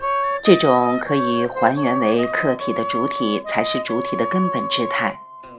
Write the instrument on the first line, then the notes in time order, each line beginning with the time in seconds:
saxophone
0.00 C#5
0.43 D#5
1.04 C#5
1.53 C5
1.73 C#5
2.16 D#5
2.57 C#5
3.43 D#5
3.85 C#5